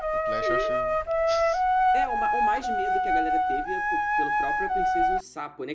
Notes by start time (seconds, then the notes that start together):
0.00 D#5
1.06 E5
1.53 F#5
2.07 G#5
2.61 F#5
3.64 G#5
4.68 F#5